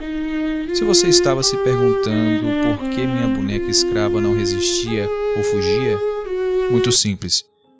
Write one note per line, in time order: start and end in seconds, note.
0.00 0.68 D#4
0.68 1.37 F4
1.41 2.08 G4
2.08 2.42 D#4
2.42 2.77 D4
2.78 3.48 C4
3.51 4.86 F4
4.86 6.25 G#4
6.25 6.95 F#4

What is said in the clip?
Se você estava se perguntando por que minha boneca escrava não resistia ou fugia, muito simples.